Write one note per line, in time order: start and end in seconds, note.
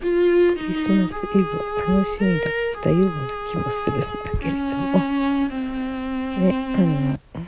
0.02 0.56 F4
0.56 1.11 D#4
1.11 2.20 G#4
2.20 2.74 A#4
2.74 4.39 G#4
4.41 5.50 C#4
5.50 7.15 C4